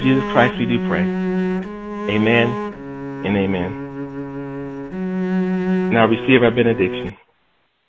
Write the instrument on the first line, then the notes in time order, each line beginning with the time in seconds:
cello
0.00 G#3
0.53 F#3
1.63 G#3
2.73 C#3
4.91 F#3
5.97 B2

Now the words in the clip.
Jesus Christ, we do pray. Amen and amen. Now receive our benediction.